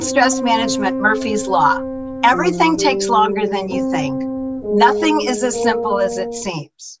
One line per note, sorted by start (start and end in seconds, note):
0.00 2.31 C4
2.31 2.76 F3
2.76 3.68 G3
3.70 4.62 C4
4.62 5.52 G#3
5.52 6.44 A#3